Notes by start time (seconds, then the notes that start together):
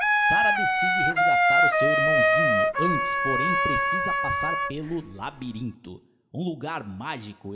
0.00 G#5
0.56 F#5
1.16 F5
1.71 D#5
2.74 C#5